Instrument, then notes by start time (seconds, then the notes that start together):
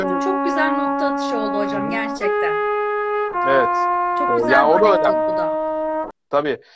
trombone
0.00 C#4
2.20 G#4
3.32 F4
4.41 D#4